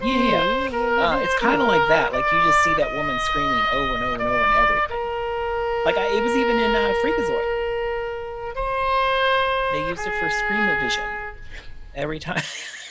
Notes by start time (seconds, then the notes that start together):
0.00 C5
0.71 A#4
1.11 C5
1.40 A#4
2.12 D5
2.81 D#5
4.18 D5
4.89 A#4
8.55 C5
9.96 G#4